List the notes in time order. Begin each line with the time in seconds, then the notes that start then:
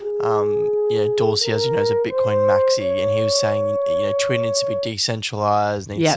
0.00 G#4
1.40 A#4
2.09 C5
2.79 C#5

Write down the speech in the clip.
um, you know, Dorsey, as you know, is a Bitcoin maxi, and he was saying, you know, Twitter needs to be decentralized, needs Yeah.